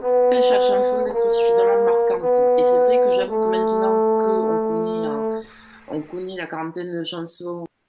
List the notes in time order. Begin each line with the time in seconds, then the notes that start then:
0.00 B3
1.11 A#3
2.19 B3
3.26 A3